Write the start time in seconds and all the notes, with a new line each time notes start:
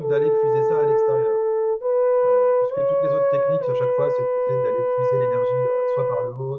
0.00 A4
1.81 B4
2.70 C#5
3.61 B4